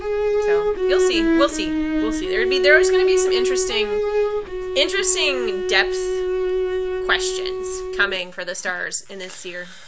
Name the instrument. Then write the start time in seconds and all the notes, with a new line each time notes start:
viola
0.00 G#4
0.76 F#4
1.12 E4
1.49 D#4
2.23 F#4
3.69 G#4
4.46 F#4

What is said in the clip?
so you'll see. We'll see. We'll see. There'd be there's going to be some interesting, interesting depth questions coming for the stars in this year.